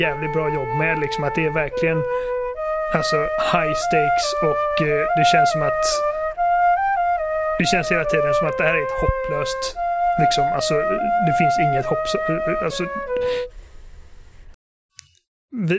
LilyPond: \new Staff \with { instrumentName = "flute" } { \time 4/4 \tempo 4 = 142 a'1 | b'2 dis''2~ | dis''4 f''4 d''4. dis''8 | f''4 dis''4 d''8 dis''8 f''4 |
g''8 f''8 dis''4 f''8 dis''8 d''4 | c''2. f''4~ | f''4 dis''4 f''2 | dis''2 cis''4 b'4 | }